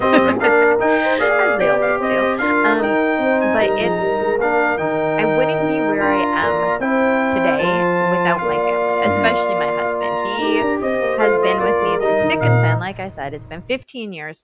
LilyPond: <<
  \new Staff \with { instrumentName = "trumpet" } { \time 4/4 \tempo 4 = 150 dis''4 f''4 g''4 f''4 | g''8 f''8 dis''4 f''4 g''4~ | g''8 gis''8 ais''2 f''4 | g''2. ais''4~ |
ais''4 g''2 a''4~ | a''4 f''2.~ | f''4 ais''2 dis''4 | f''8 dis''8 d''4 dis''4 f''4 | }
  \new Staff \with { instrumentName = "horn" } { \time 4/4 g'8. gis'16 ais'4. c''8 d''4~ | d''4 c''4 ais'2 | c''4 ais'8 gis'8 ais'2~ | ais'1 |
d''4 c''2.~ | c''4 d''2.~ | d''2 ais'4 c''4~ | c''4 ais'2. | }
  \new Staff \with { instrumentName = "trombone" } { \time 4/4 c'4 d'4 dis'4 gis'4 | g'2 f'4 dis'4~ | dis'2. d'4 | dis'2. f'4~ |
f'4 e'2 f'4~ | f'1~ | f'2 g'2 | f'2 dis'2 | }
  \new Staff \with { instrumentName = "tuba" } { \time 4/4 c'4 ais4 dis'4 ais4 | b4 c'4 d'4 dis'4 | c'4 g8 f8 g8 gis8 ais4 | dis2 dis'4 d'4 |
ais4 c'2 f4~ | f4 ais2.~ | ais2 dis'8 d'8 c'8 ais8 | a4 ais8 gis8 g8 dis8 ais,4 | }
>>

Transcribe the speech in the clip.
Right. As they always do. Um but it's i wouldn't be where i am today without my family Mhm. especially my husband. He has been with me through thick and thin like i said it's been 15 years